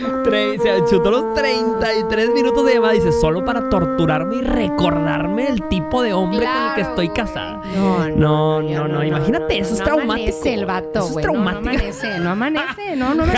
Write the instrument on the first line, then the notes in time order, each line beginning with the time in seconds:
bassoon
0.00 C4
0.57 A#3
1.13 A3
2.23 A#3
3.34 C4
4.46 D4
5.57 D#4
7.78 D#3